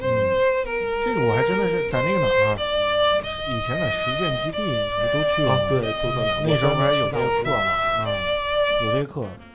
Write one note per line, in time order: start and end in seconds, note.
0.00 0.65 C5
0.65 1.91 A#4
1.91 2.55 C5
2.57 3.21 D5
3.23 4.52 D#5
4.52 5.81 D5
5.82 6.47 D#5
6.48 7.12 D5
7.13 7.44 A#4
7.44 8.05 E5
8.05 9.02 D5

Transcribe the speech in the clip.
嗯，这个我还真的是在那个哪儿，是以前在实践基地是不是都去过对，做酸奶，那时候不还有这个课啊，有这个课。